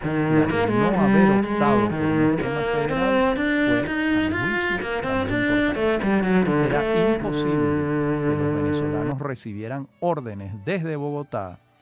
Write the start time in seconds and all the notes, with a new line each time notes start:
0.03 D#3
0.50 A#3
0.68 G#3
0.96 G3
1.43 G#3
1.90 D#3
2.41 A#3
2.89 C4
3.36 D4
3.86 D#4
4.31 F4
4.81 A#3
5.03 C4
5.29 D4
5.75 A3
6.02 G3
6.23 F#3
6.46 D3
6.72 A3
7.20 D3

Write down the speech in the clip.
la de no haber optado por un esquema federal fue, a mi juicio, la más importante. Era imposible que los venezolanos recibieran órdenes desde Bogotá